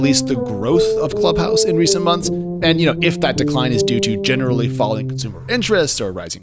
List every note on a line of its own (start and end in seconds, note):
0.00 0.33 C4
0.33 0.71 B3
0.71 1.09 A3
1.11 1.46 G#3
1.46 1.83 A3
1.83 2.21 G3
2.24 2.61 F3
2.61 2.96 E3
2.96 3.34 F3
3.35 3.72 D3
3.72 4.47 G3
4.47 5.22 C3